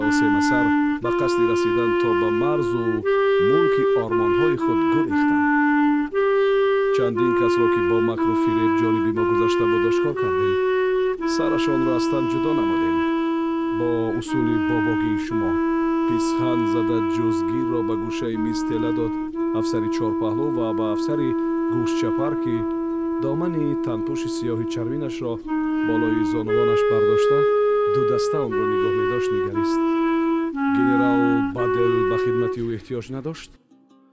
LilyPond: \new Staff \with { instrumentName = "clarinet" } { \time 4/4 \tempo 4 = 59 d'4 f'2 g'4 | f'8 e'8 d'4 g'4 f'4 | e'4 f'4 fis'4 e'4~ | e'2 dis'4 e'4~ |
e'2 dis'4 e'4~ | e'1~ | e'4 dis'4 gis'2 | fis'4 e'4 cis'4 fis'4 | }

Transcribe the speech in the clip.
осема сар ба қасди расидан то ба марзу мулки ормонҳои худ гурехтам. Чандин касро ки бо макру фиреб ҷониби мо гузашта буд ошкор кардем. Сарашонро аз тан ҷудо намудем. Бо усули бобогии шумо писхан зада ҷузгирро ба гӯшаи миз тела дод. Афсари чорпаҳлӯ ва ба афсари гӯшчапар ки домани танпӯши сиёҳи чарминашро болои зонувонаш бардошта дудаста онро нигоҳ медошт нигарист. Генерал бадел ба хидмати ӯ эҳтиёҷ надошт?